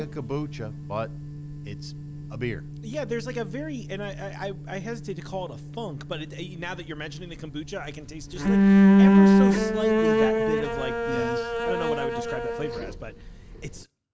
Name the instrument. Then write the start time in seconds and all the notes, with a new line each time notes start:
cello
0.00 D3
8.44 G3
9.55 A3
10.63 A#3